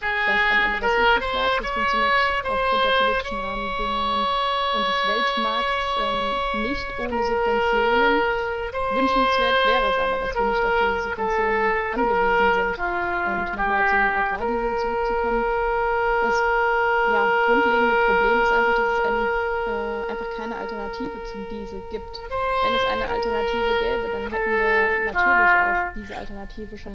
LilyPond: \new Staff \with { instrumentName = "oboe" } { \time 4/4 \tempo 4 = 74 gis'4 ais'8 c''8 cis''4 c''4 | cis''1~ | cis''8. ais'2 c''4~ c''16~ | c''8. ais'4 a'4 ais'4 f'16~ |
f'8. g'4 ais'2~ ais'16~ | ais'1~ | ais'2.~ ais'8 c''8~ | c''8 ais'4. a'4 f'4 | }